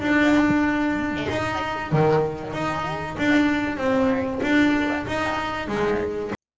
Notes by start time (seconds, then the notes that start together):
0.00 D4
1.29 D#4
1.91 D#3
2.53 D#4
3.18 D4
3.77 C4
4.42 D4
5.06 D#4
5.68 G#3